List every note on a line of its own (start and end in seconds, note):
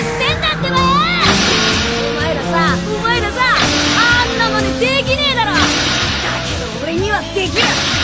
0.00 0.60 D#3
0.60 1.18 F3
1.18 1.48 G3
1.51 1.80 A3
1.80 2.40 A#3
2.41 3.01 F3
3.02 3.29 F4
3.29 3.59 D#4
3.64 4.23 D4
4.23 5.42 C4
5.42 6.02 D4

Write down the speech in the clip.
せんだってば！よお前らさお前らさあんな真似できねえだろ！だけど俺にはできる。